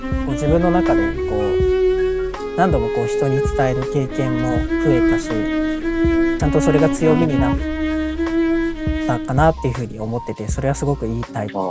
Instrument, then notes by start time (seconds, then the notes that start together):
viola
0.00 C4
0.29 D4
0.59 E4
1.15 F#4
2.34 G#4
4.10 D#4
4.68 E4
5.23 D#4
5.82 E4
6.41 C#4
7.00 B3
7.28 C#4
7.58 D#4
8.16 E4
8.74 D#4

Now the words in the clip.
こう自分の中でこう何度もこう人に伝える経験も増えたしちゃんとそれが強みになったかなっていうふうに思っててそれはすごくいい体